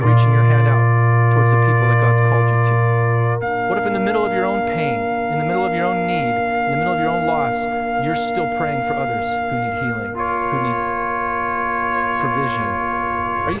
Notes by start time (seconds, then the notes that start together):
0.00 A#2 F4 A#4 D5
3.40 A#3 D4 F5
10.14 F4 C#5